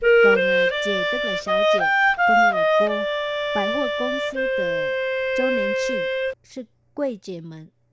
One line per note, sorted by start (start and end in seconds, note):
0.02 0.36 A#4
0.36 0.70 C5
0.70 1.42 D5
1.46 1.79 D#5
1.79 2.15 G5
2.17 2.52 F5
2.52 2.88 D#5
2.88 4.32 D5
4.34 6.33 C5